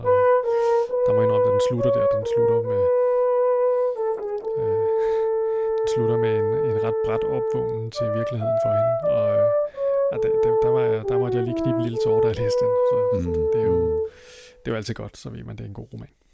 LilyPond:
\new Staff \with { instrumentName = "horn" } { \time 4/4 \tempo 4 = 136 b'4 ais'4 b'2 | cis''4 ais'4 b'2~ | b'4 a'8 gis'8 a'2~ | a'1~ |
a'2 d''4 e''4~ | e''8 d''4. cis''4 a'4~ | a'4 g'8 fis'8 e'4 a'4 | b'2 a'2 | }